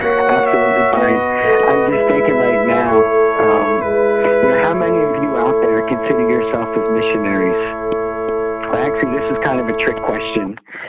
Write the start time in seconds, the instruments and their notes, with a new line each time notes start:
0.00 tuba A#3, trombone F#4, horn C#5, trumpet F#5
0.45 trumpet E5
0.95 tuba B3, horn B4, trumpet D#5
1.42 tuba A3
1.90 tuba G#3, trombone E4, trumpet E5
2.85 tuba A3, horn A4, trumpet C#5
3.81 tuba G#3, trumpet B4, horn B4
4.73 tuba A3, horn A4, trumpet C#5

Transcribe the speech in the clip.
Absolutely, Brian. I'm just thinking right now, um, you know, how many of you out there consider yourself as missionaries? Well, actually, this is kind of a trick question